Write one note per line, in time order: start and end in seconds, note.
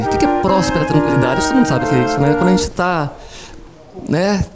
0.00 0.20 D#4
0.00 0.23 G4
0.00 0.44 A#4
0.00 0.45 G5
0.20 0.42 D4
0.20 0.45 F4
0.44 0.88 C4
0.44 0.88 D#4
0.44 0.91 C5
0.44 1.32 G#5
0.88 1.32 D4
0.88 1.32 F4
0.88 1.78 A#4
1.32 1.76 D#4
1.32 2.20 D#4
1.32 1.75 G5
1.75 2.23 A3
1.75 2.19 C5
1.75 2.63 F5
2.19 2.67 A#3
2.19 2.65 D4
2.19 2.63 A#4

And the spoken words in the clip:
O que é próspera tranquilidade? Todo mundo sabe o que é isso, né? Quando a gente está né,